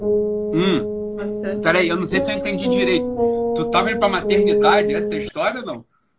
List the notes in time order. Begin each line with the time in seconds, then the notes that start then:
0.00 G#3
2.13 C#4
2.63 B3
3.16 A#3
4.22 G#3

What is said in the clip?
Hum. Nossa, Peraí, eu não sei se eu entendi direito. Tu tava indo pra maternidade, essa é história ou não?